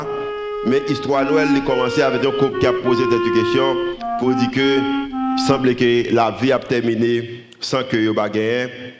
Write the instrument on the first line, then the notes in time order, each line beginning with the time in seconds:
clarinet
0.00 G#4
1.11 C#4
1.66 A#4
2.26 G#4
2.51 F#4
2.81 F4
3.96 A#3
4.21 C4
4.56 C#4
5.08 C4